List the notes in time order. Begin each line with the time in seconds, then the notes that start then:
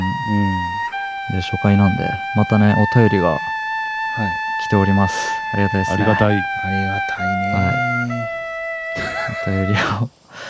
0.00 A#5
0.91 G5
2.68 A5
6.28 G5
7.17 F5
8.08 E5